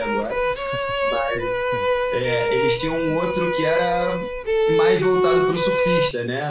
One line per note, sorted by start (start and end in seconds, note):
0.00 0.25 A#4
0.30 0.56 B4
0.56 1.38 C#5
1.38 2.22 B4
2.23 2.77 A#4
2.77 4.44 B4
4.45 5.01 A4
5.01 5.55 F#4
5.55 6.10 B4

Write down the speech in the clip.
agora. Mas é, eles tinham um outro que era mais voltado para o surfista, né?